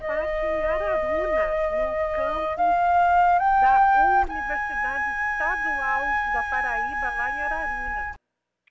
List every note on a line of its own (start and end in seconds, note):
0.00 2.57 D#5
2.57 3.39 F5
3.39 4.24 G5
4.28 8.14 G#5